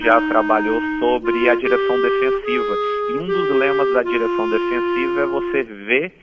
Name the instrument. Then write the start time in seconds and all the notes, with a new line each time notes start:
clarinet
0.00 D#4
1.22 F4
1.61 G4
2.41 G#4
3.26 G4
4.02 F4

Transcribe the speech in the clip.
já trabalhou sobre a direção defensiva. E um dos lemas da direção defensiva é você ver